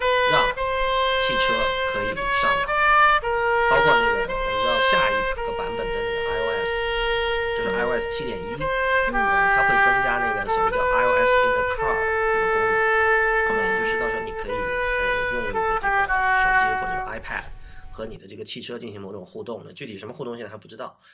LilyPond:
\new Staff \with { instrumentName = "oboe" } { \time 4/4 \tempo 4 = 112 b'4 c''2. | cis''4 d''4 ais'2 | c''2 ais'2~ | ais'1 |
c''4 g'2~ g'8 a'8 | b'2 a'2~ | a'2. b'4~ | b'4 a'8 g'8 fis'2 | }